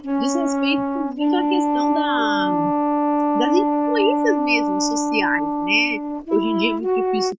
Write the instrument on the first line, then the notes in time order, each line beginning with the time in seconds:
saxophone
0.00 C#4
1.13 D4
6.23 E4
6.80 F#4